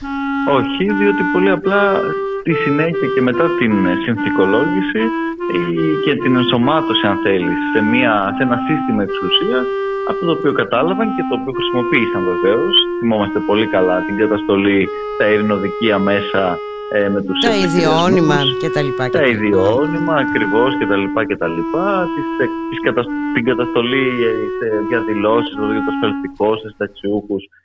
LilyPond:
\new Staff \with { instrumentName = "clarinet" } { \time 4/4 \tempo 4 = 73 cis'4 d'4 g'4 a'8 g'8 | f'8 e'8 d'4 e'8 f'8 g'8 f'8 | e'4 d'4 c'4 g'4~ | g'4 c'4 f'2 |
dis'2 gis'2~ | gis'4 cis'4 fis'4. e'8 | d'2 e'2 | d'8 e'8 fis'4 e'8. d'16 cis'4 | }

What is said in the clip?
Όχι, διότι πολύ απλά στη συνέχεια και μετά την συνθηκολόγηση και την ενσωμάτωση αν θέλεις σε, μια, σε ένα σύστημα εξουσίας αυτό το οποίο κατάλαβαν και το οποίο χρησιμοποίησαν βεβαίως. Θυμόμαστε πολύ καλά την καταστολή στα ειρηνοδικεία μέσα ε, με τους τα ιδιώνυμα και τα λοιπά. τα ιδιώνυμα ακριβώς και τα λοιπά και τα λοιπά. Τις, τις την καταστολή σε διαδηλώσεις για το ασφαλιστικό, σε συνταξιούχους